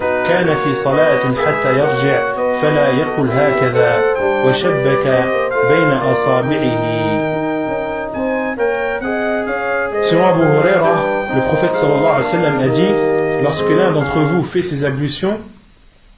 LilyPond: <<
  \new Staff \with { instrumentName = "trumpet" } { \time 4/4 \tempo 4 = 133 b'4 cis''4 dis''4 e''4 | fis''4~ fis''16 dis''2 e''8.~ | e''16 fis''4 g''4 d''4 dis''8.~ | dis''16 f''4 d''4 g''4.~ g''16~ |
g''2 gis''4 g''4 | fis''4 f''4 dis''4 f''4 | g''2 f''2 | dis''2. f''4 | }
  \new Staff \with { instrumentName = "horn" } { \time 4/4 fis'2 b'2 | cis''4~ cis''16 b'4. a'8 g'8.~ | g'16 c''2 b'4 c''8.~ | c''4~ c''16 ais'2~ ais'8.~ |
ais'2 c''4 cis''4 | dis''4 cis''4 c''2 | b'4 c''2 ais'8 gis'8 | g'2 gis'2 | }
  \new Staff \with { instrumentName = "trombone" } { \time 4/4 dis'4 fis'2 gis'4 | fis'2.~ fis'16 e'8.~ | e'16 a'4 d'4 g'4.~ g'16~ | g'16 f'2 dis'4.~ dis'16~ |
dis'2. ais'4 | gis'1 | d'4 dis'2 d'4 | ais2 c'4 cis'4 | }
  \new Staff \with { instrumentName = "tuba" } { \time 4/4 b4 ais4 b4 ais16 gis8. | ais4~ ais16 b2 c'8 b16~ | b16 a4 g2 c'8 ais16~ | ais16 a4 ais4 dis4.~ dis16~ |
dis16 dis'8. cis'4 c'4 ais4 | c'4 cis'4 gis4 f4 | g4 c'8 ais8 gis4 ais4 | dis2 gis4 cis4 | }
>>